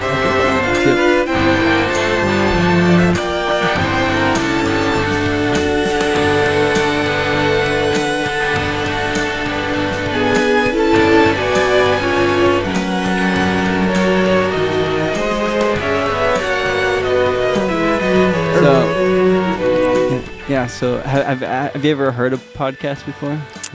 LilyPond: <<
  \new Staff \with { instrumentName = "violin" } { \time 4/4 \tempo 4 = 95 e''4 f''4 g''4 a''4~ | a''4 g''2 a''4 | fis''1~ | fis''1 |
gis''4 a''4 gis''2 | fis''2 cis''4 dis''4~ | dis''4 e''4 fis''4 dis''4 | e''8 dis''8 cis''2 b'4 | }
  \new Staff \with { instrumentName = "violin" } { \time 4/4 c''4. b'8 c''2~ | c''8 d''16 e''16 d''4 c''8 ais'8 a'4~ | a'1~ | a'1 |
gis'4 a'4 d''4 cis''4 | ais'1 | c''4 cis''2 b'4~ | b'2~ b'8 ais'8 fis'4 | }
  \new Staff \with { instrumentName = "viola" } { \time 4/4 g'4 f'4 e'4 f'4~ | f'2 e'2 | d'1~ | d'1 |
b4 e'4 fis'4 f'4 | cis'2 fis'2 | gis'2 fis'2 | e'8 fis'8 gis'4 fis'8. e'16 dis'4 | }
  \new Staff \with { instrumentName = "cello" } { \time 4/4 c'4 d'4 c'8 ais8 a8 g8 | f4 ais4 c'4 cis'4 | d'2 d2~ | d2 d'2~ |
d'4 cis'4 b4 cis'4 | fis2. dis4 | gis4 cis'8 b8 ais4 b8 ais8 | gis8 fis8 e4 fis4 b,4 | }
>>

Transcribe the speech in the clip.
okay. Bye. Yep. So yeah. So have, have have you ever heard a podcast before?